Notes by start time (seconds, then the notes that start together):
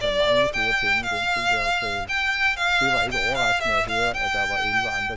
0.00 D5
0.53 G5
1.03 F5
2.08 G5
2.56 F5
3.11 G5
3.34 F5
3.60 E5
3.88 F5
4.13 G5